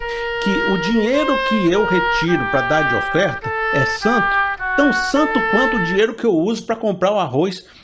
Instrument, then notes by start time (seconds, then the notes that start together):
oboe
0.00 A#4
1.12 C5
1.72 A#4
2.27 G4
3.42 A4
4.00 G4
4.58 F#4
5.14 A4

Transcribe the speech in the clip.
Que o dinheiro que eu retiro para dar de oferta é santo, tão santo quanto o dinheiro que eu uso para comprar o arroz